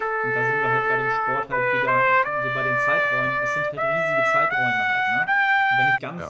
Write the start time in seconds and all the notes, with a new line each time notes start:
0.00 A4
1.50 B4
1.86 C5
2.24 D5
3.76 E5
4.50 F#5
5.26 G5